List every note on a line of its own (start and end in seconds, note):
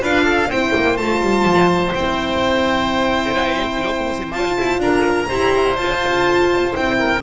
0.00 0.48 D4
0.00 0.48 F4
0.00 0.24 B4
0.00 0.51 F5
0.24 0.48 A4
0.48 0.72 C4
0.48 0.97 E4
0.48 4.81 C5
0.48 0.96 G5
0.75 0.98 A#3
0.96 1.21 A3
0.96 1.92 F4
0.96 1.93 A5
1.21 1.45 G3
1.45 1.93 F3
1.92 4.34 C4
1.92 4.32 E4
1.92 4.32 G5
4.32 5.28 F4
4.32 4.57 F4
4.32 4.80 A5
4.57 4.79 E4
4.79 5.27 D4
4.79 5.28 A#4
4.79 5.76 A#5
5.28 5.77 E4
5.28 5.76 G4
5.28 6.96 C5
5.76 6.73 F4
5.76 6.71 F4
5.76 6.72 A5
6.71 7.21 C4
6.71 7.19 E4
6.71 7.21 G5
6.99 7.21 A#4